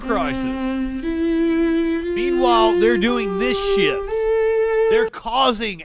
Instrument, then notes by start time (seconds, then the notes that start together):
viola
0.02 C4
1.03 E4
2.03 F4
3.06 G4
4.07 A4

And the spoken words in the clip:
crisis. Meanwhile, they're doing this shit. They're causing